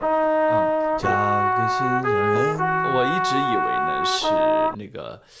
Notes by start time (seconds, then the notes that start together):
0.01 D#4
1.02 F#4
2.03 G#4
2.58 F#4
4.22 D#4